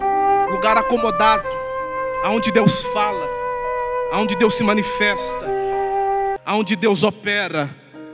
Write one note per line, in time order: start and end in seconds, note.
0.00 0.46 G4
0.46 0.93 C5
0.95 1.42 D5
1.43 2.82 C5
2.82 5.41 B4
5.44 6.36 G4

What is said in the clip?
lugar acomodado, aonde Deus fala, aonde Deus se manifesta, aonde Deus opera,